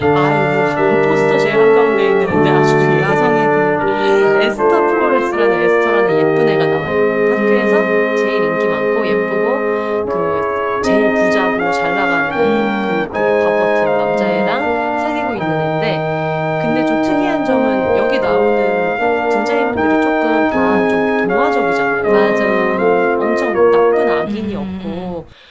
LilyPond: <<
  \new Staff \with { instrumentName = "trumpet" } { \time 4/4 \tempo 4 = 79 f''4 e''2 d''4~ | d''4 ais'4 c''4 d''4 | dis''1~ | dis''4~ dis''16 cis''4 dis''4 f''8.~ |
f''16 g''4 gis''4 f''4.~ f''16~ | f''16 g''2.~ g''8. | f''2 g''4 gis''4 | f''4 dis''4 f''8 dis''8 cis''8 dis''8 | }
  \new Staff \with { instrumentName = "horn" } { \time 4/4 a'4 ais'4 a'8 g'8 fis'4 | a'4 g'4 f'2 | g'4 gis'2.~ | gis'1~ |
gis'16 ais'4 c''2 ais'8.~ | ais'2. c''4~ | c''4 ais'2 gis'4~ | gis'4. fis'8 f'2 | }
  \new Staff \with { instrumentName = "trombone" } { \time 4/4 d'2 cis'4 a4 | d'4. dis'8 d'8 c'8 ais4~ | ais4 c'2.~ | c'4~ c'16 e'4 dis'4 cis'8.~ |
cis'4~ cis'16 dis'2 d'8.~ | d'16 dis'2.~ dis'8.~ | dis'4 d'4 dis'2 | cis'4 c'2 ais4 | }
  \new Staff \with { instrumentName = "tuba" } { \time 4/4 d4 g4 a4 d4 | fis4 g4 a4 ais4 | dis4 gis2.~ | gis4~ gis16 cis'4 c'4 cis'8.~ |
cis'16 ais4 gis2 ais8.~ | ais16 dis4.~ dis16 dis'8 d'8 c'8 ais8 | gis4 ais4 dis'4 c'4 | cis'4 gis4 a4 ais4 | }
>>